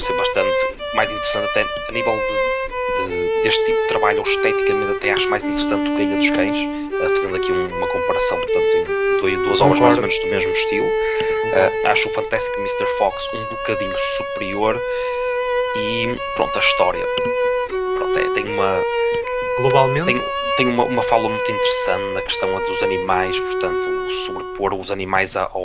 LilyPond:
\new Staff \with { instrumentName = "violin" } { \time 4/4 \tempo 4 = 78 b'8 c''8 d''4. c''4 b'8 | a'4. g'4 fis'8 d'4~ | d'4 g'8 fis'8 b'4 a'8 g'8 | fis'8 d'8 a'2. |
b'4 cis''2 b'4~ | b'4 cis''4 b'4 fis'4 | ais'4 b'4 cis''4 b'4~ | b'4 ais'4 fis'2 | }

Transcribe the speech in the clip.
ser bastante mais interessante, até a nível de, de- deste tipo de trabalho, ou esteticamente, até acho mais interessante do que a Ilha dos Cães, ah, fazendo aqui uma comparação. Portanto, tem duas obras mais ou Concordo. menos do mesmo estilo. Concordo. Uh, acho o Fantástico Mr. Fox um bocadinho superior e pronto, a história pronto, é, tem uma Globalmente, tem, tem uma, uma fala muito interessante na questão dos animais, portanto, sobrepor os animais ao